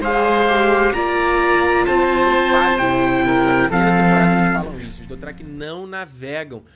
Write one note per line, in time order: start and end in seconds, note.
0.00 0.92 G#3
0.00 0.48 G#4
0.00 0.93 C5
0.00 0.93 F5
0.48 0.94 G4
0.93 1.86 A#3
0.93 2.78 F4
0.93 1.86 D5
0.93 1.85 A#5
1.86 2.77 C4
1.86 3.25 C5
1.86 2.77 A5
2.77 3.69 C3
2.77 3.71 E4
2.77 3.70 G5
3.26 3.69 A#4
3.69 4.62 F3
3.69 4.63 C4
3.69 4.62 A4
3.69 4.64 F5